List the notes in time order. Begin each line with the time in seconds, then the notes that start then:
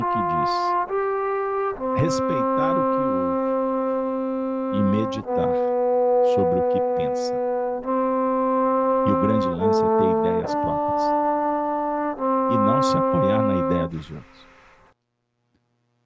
0.00 F4
0.88 G4
1.76 C4
5.23 B3
7.83 C4
9.57 A3
10.44 D4
12.17 C4